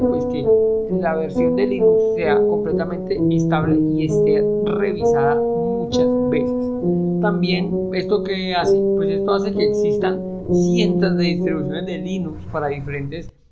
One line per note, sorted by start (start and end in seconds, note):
0.00 0.43 B3
0.43 0.89 A3
0.89 1.34 F#3
1.35 1.78 B3
1.78 2.23 A3
2.23 2.69 G#3
2.70 3.16 F#3
3.17 3.62 E3
3.62 4.08 D#3
4.08 4.99 G#3
5.00 5.91 A#3
5.91 6.81 B3
6.81 7.69 F3
7.69 8.60 F#3
8.63 9.54 G3
9.55 9.99 G#3
9.99 10.44 F#3
10.48 11.38 F3
11.38 12.29 F#3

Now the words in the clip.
Pues que la versión de Linux sea completamente estable y esté revisada muchas veces. También, ¿esto qué hace? Pues esto hace que existan cientos de distribuciones de Linux para diferentes